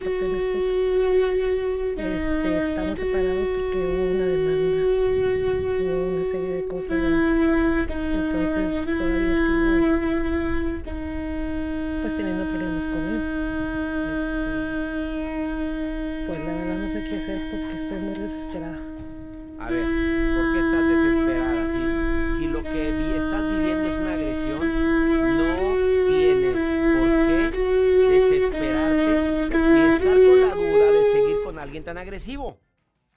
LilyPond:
\new Staff \with { instrumentName = "viola" } { \time 4/4 \tempo 4 = 61 fis'2 dis'4 fis'4~ | fis'2. e'4 | dis'4 e'2 dis'4~ | dis'1~ |
dis'1 | e'2. dis'4~ | dis'4 e'4 fis'4 e'4 | fis'4 dis'4 e'8 fis'8 gis'4 | }